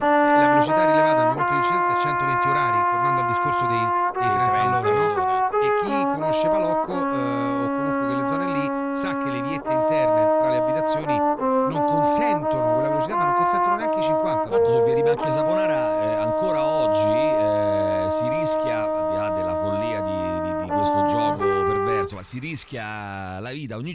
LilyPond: \new Staff \with { instrumentName = "trombone" } { \time 4/4 \tempo 4 = 87 d'4 dis'4 f'2~ | f'2 fis'4 gis'8 fis'8 | gis'8 cis'8 dis'4 cis'2~ | cis'2 dis'2 |
d'8 c'8 d'4 dis'4 f'4 | dis'4 ais4 dis'2~ | dis'1~ | dis'2 d'4 g'4 | }